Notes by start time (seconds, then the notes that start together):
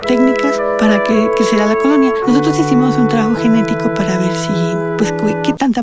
0.00 G#3 E4 B4 E5
0.57 D5
1.12 A3 C#5
1.69 A4
2.21 D3 F#4 B4
3.33 E3 E4
4.47 G#4
5.01 D4